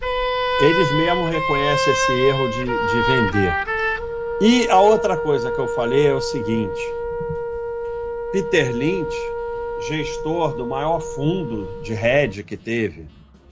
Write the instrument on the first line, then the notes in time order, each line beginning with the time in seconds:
oboe
0.02 B4
1.32 C5
2.67 A#4
3.32 G4
3.66 A4
3.99 A#4